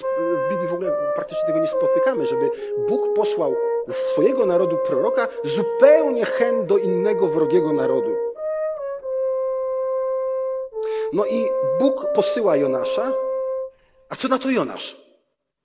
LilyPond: \new Staff \with { instrumentName = "horn" } { \time 4/4 \tempo 4 = 140 c''2 d''4 dis''4 | c''4 ais'4 gis'2 | ais'4 c''2.~ | c''8 ais'2 c''4 ais'8~ |
ais'2.~ ais'8 dis''8~ | dis''8 cis''8 c''2.~ | c''4 a'4 c''2 | d''4 c''2. | }